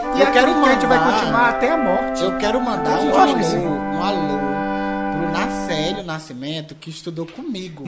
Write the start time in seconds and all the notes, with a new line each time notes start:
0.00 B3 D4 D5 G5
1.19 C4 G4 E5
2.39 A3 A4 F#5
3.61 G3 D4 B4 G5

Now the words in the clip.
E Eu quero quero que a gente vai mandar- continuar até a morte. Eu quero mandar um acho que alô, um alô pro Nacélio Nascimento, que estudou comigo.